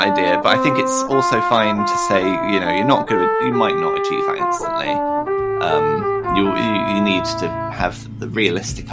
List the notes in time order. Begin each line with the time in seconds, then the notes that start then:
0.00 D4
0.44 C4
1.11 F4
1.54 E4
1.77 F4
2.21 E4
2.63 D4
3.07 A4
3.51 G4
4.38 F4
4.62 E4
4.84 D4
5.26 G4
5.69 A4
6.01 G4
6.23 F4
6.44 E4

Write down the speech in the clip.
idea, but I think it's also fine to say, you know, you're not going to, you might not achieve that instantly. Um, you, you need to have the realistic